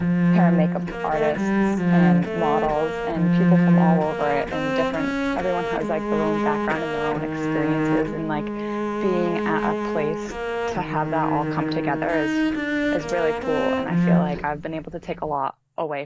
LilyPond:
\new Staff \with { instrumentName = "cello" } { \time 4/4 \tempo 4 = 134 f2 ais8 a8 g4 | f4 a4 ais4 f4~ | f4 ais4 c'4 cis'4 | ais4 gis2 ais4 |
dis2 gis2~ | gis2. ais4 | dis2. dis'4 | d'4 ais4 c'4 f4 | }